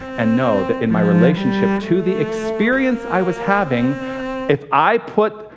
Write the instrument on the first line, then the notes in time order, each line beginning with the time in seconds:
cello
0.00 C4
0.89 F3
1.36 G3
1.81 A3
2.75 A#3
3.62 C4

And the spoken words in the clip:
and know that in my relationship to the experience I was having, if I put